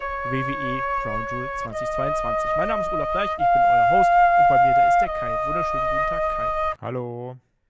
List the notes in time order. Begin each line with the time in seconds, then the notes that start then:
0.00 C#5
1.71 D#5
3.38 F5
5.06 D#5